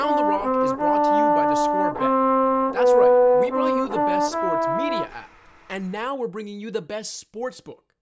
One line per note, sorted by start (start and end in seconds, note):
0.00 0.39 D4
0.42 0.77 C4
0.77 1.94 D4
1.98 2.74 C4
2.74 3.49 B3
3.49 3.87 C4
3.94 4.31 D4
4.31 5.09 E4